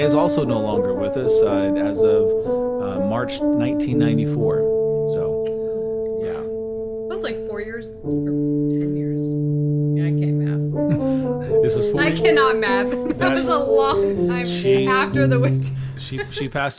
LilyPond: \new Staff \with { instrumentName = "tuba" } { \time 4/4 \tempo 4 = 123 d'4 cis'8 b8 cis'8 a8 d'4 | a4 b4 cis'4 d'4 | d4 a2.~ | a1~ |
a8 d2.~ d8~ | d2 d'8 c'8 b8 a8 | gis8 e8 a4 b4 c'8 b8 | a8 g8 f4 g4 c4 | }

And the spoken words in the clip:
is also no longer with us uh, as of uh, March 1994. So, yeah. That was like four years or ten years. Yeah, I can't math. This was for I cannot math. that, That- was a long time She- after the witch. she she passed